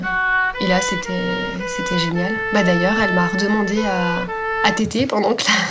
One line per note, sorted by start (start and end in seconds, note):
0.02 0.53 F#4
0.53 1.04 B4
1.04 1.58 A#4
1.59 2.12 B4
2.14 3.75 A4
3.75 4.27 B4
4.27 4.80 A4